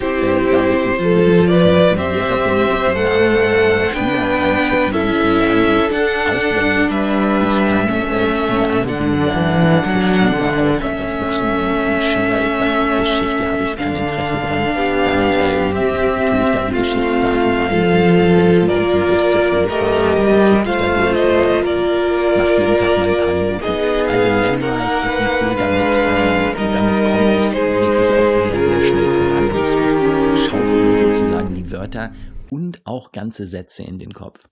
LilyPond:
<<
  \new Staff \with { instrumentName = "violin" } { \time 4/4 \tempo 4 = 61 c''4. d''8 e''4 fis''4 | g''4 e''4 fis''4 e''4~ | e''4 fis''2 e''4~ | e''2 f''2 |
e''4 f''2 d''4 | dis''4 f''8 dis''8 d''2 | dis''8 f''8 fis''4 f''4 dis''4 | c''4 ais'2 gis'4 | }
  \new Staff \with { instrumentName = "violin" } { \time 4/4 g'4 a'8 b'8 c''2 | b'4 a'2 b'4 | a'1~ | a'2. g'4~ |
g'4 f'4 a'4 ais'4~ | ais'4 c''4 ais'2 | gis'4 ais'8 b'4. ais'4 | gis'2 g'4 dis'4 | }
  \new Staff \with { instrumentName = "viola" } { \time 4/4 e'4 f'4 g'4 a'4 | d'4 e'4 d'2 | cis'4 d'2 cis'4~ | cis'2 d'2 |
c'2 f'2 | g'4 f'2. | dis'2 d'4 dis'4~ | dis'4 f'4 dis'8 cis'8 c'4 | }
  \new Staff \with { instrumentName = "cello" } { \time 4/4 c'4 f4 c'4 a4 | b4 cis'4 d'4 g4 | a4 d8 e8 fis8 d8 a4~ | a2 d4 b4 |
c'4 a4 f4 ais4 | a8 g8 a4 ais2 | b4 ais4 gis4 g4 | gis4 cis4 dis4 gis,4 | }
>>